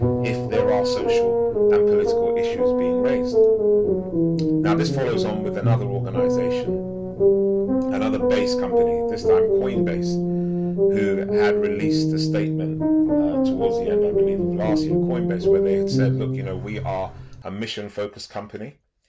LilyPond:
\new Staff \with { instrumentName = "tuba" } { \time 4/4 \tempo 4 = 117 b,4 b4 ais4 gis4 | ais4 b4. a8 gis8 fis8 | e8 dis8 e8 cis8 fis4 b,4 | b4 fis4 g4 c'4 |
b4 ais4 a8 g8 f4~ | f4 g4 gis4 dis4~ | dis4 dis'8 d'8 c'8 ais8 gis8 g8 | f8 dis8 f4 g4 c4 | }